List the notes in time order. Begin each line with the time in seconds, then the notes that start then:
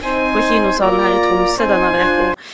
0.00 C4 D#4 C5 G#5
0.79 A#3 F4 D5 A#5
1.56 C4 D#4 C5 G#5
1.96 D4 F4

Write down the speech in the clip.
fra kinosalen her i Tromsø denne uka.